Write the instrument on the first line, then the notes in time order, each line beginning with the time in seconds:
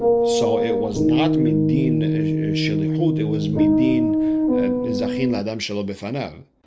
tuba
0.00 A#3
0.95 D#3
3.55 D#4
4.48 B3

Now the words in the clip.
So it was not midin uh, uh, shelichut, it was midin uh, zachin ladam shelo befanav.